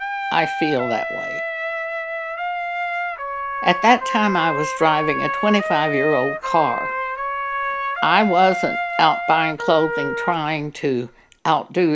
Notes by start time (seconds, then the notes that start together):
0.00 G5
0.79 E5
2.37 F5
3.17 C#5
4.00 C5
4.78 C#5
5.58 D#5
6.43 C5
7.16 C#5
7.96 F5
9.58 A#4